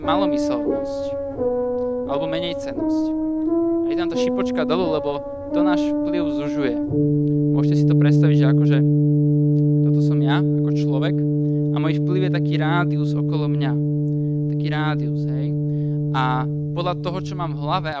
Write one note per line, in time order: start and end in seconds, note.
0.03 0.68 D4
0.68 1.37 C#4
1.38 2.06 B3
2.06 2.75 C#4
2.77 3.46 D#4
3.46 4.13 E4
4.13 4.82 B3
4.82 5.50 C#4
5.50 6.87 D4
6.90 17.93 D3